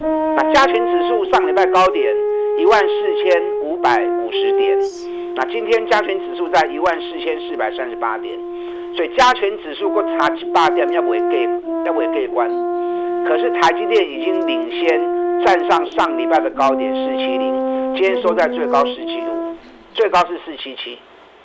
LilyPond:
\new Staff \with { instrumentName = "horn" } { \time 4/4 \tempo 4 = 98 dis'4 f'4 fis'4 gis'4~ | gis'2 f'4 g'4 | f'1~ | f'1 |
e'4 f'2 e'4 | f'2. e'4 | f'2 e'4 c'4~ | c'4. b16 a16 b4 e'4 | }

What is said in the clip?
那加权指数上礼拜高点一万四千五百五十点，那今天加权指数在一万四千四百三十八点，所以加权指数过差七八点，要不会过，要不会过关。可是台积电已经领先站上上礼拜的高点四七零，今天收在最高四七五，最高是四七七。